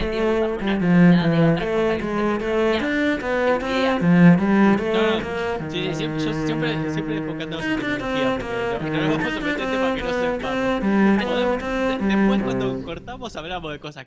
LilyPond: \new Staff \with { instrumentName = "cello" } { \time 4/4 \tempo 4 = 150 a4. g8 f4 e4 | a4 gis4 a4 d'4 | b4 c'4 f4 g4 | a4 ais4 dis2~ |
dis2. dis'8 d'8 | c'4 ais4 dis4 dis'8 d'8 | c'4 b4 c'4 g4 | b4 c'4 g4 c4 | }